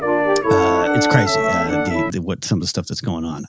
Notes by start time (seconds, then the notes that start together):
0.00 A#3 D4 F4 D5
0.23 G4
0.41 A3 E4 A4 C#5
0.82 D4 F#5
1.25 A3 C#4 E5
1.66 D4 F#5
1.90 C#4 E4 E5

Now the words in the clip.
uh, it's crazy uh, the the what some of the stuff that's going on.